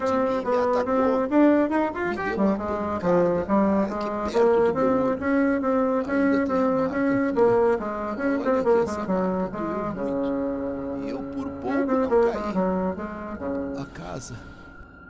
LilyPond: \new Staff \with { instrumentName = "bassoon" } { \time 4/4 \tempo 4 = 139 c'4 b4 c'4 d'4 | dis'8 f'8 g'8 g8 gis4 f4 | g4 gis4 ais4 c'4 | cis'4 c'4 cis'4 c'4 |
cis'4 ais4 gis4 cis'8 c'8 | ais8 gis8 fis4 gis4 cis4~ | cis2. cis'8 c'8 | ais8 gis8 fis4 gis4 cis4 | }